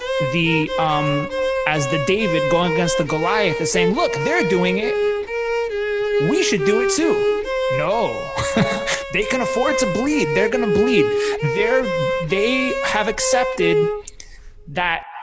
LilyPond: \new Staff \with { instrumentName = "violin" } { \time 4/4 \tempo 4 = 137 c''4 ais'8 c''8 cis''4 c''4 | cis''4 c''4 ais'8 c''8 ais'4~ | ais'8 a'8 ais'2 gis'4 | ais'4 gis'2 g'4 |
gis'4 c''4 cis''2~ | cis''4 c''2 ais'4 | gis'2 ais'4 c''4 | cis''2 c''4 gis'4 | }